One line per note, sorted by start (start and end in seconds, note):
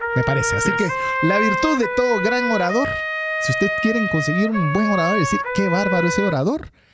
0.00 0.88 A#4
0.88 1.79 C5
1.81 2.68 B4
2.68 4.50 D#5
4.52 5.43 C#5
5.44 6.35 B4